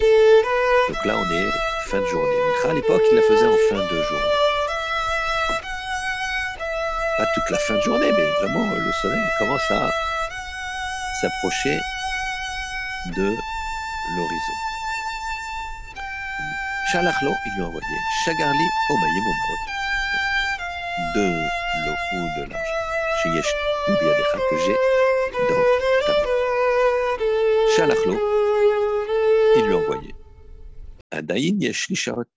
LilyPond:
\new Staff \with { instrumentName = "violin" } { \time 4/4 \tempo 4 = 64 a'8 b'8 e''4 b'4 a'4 | d''4 e''4 fis''4 e''4 | d''4 e''2 fis''4~ | fis''2 a''2~ |
a''4 g''2 a''4~ | a''4 g''4 f''2 | e''4 d''4 c''4 b'8 c''16 d''16 | b'4 a'4 gis'4 a'4 | }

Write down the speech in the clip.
Donc là, on est fin de journée. Mitra, à l'époque, il la faisait en fin de journée. Pas toute la fin de journée, mais vraiment, le soleil commence à s'approcher de l'horizon. Shalachlo, il lui a envoyé Shagarli Omayim Omaot, de l'eau ou de l'argent. Que j'ai dans ta main. Shalachlo, il lui a envoyé Adaïn Yeshli